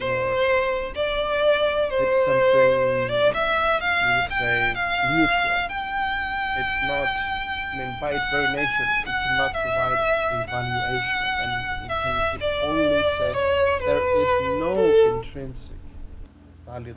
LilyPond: \new Staff \with { instrumentName = "violin" } { \time 4/4 \tempo 4 = 126 c''2 d''2 | c''2~ c''8 d''8 e''4 | f''4 g''4 f''2 | g''1~ |
g''4 fis''4 gis''4 fis''4 | e''2 fis''2~ | fis''4 e''4 d''2 | cis''4 b'2 a'4 | }